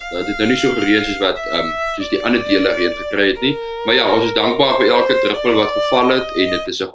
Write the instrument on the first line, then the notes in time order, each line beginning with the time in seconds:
violin
0.00 F5
1.36 E5
1.99 D5
3.35 A#4
4.68 C5
5.33 D5
6.02 D#5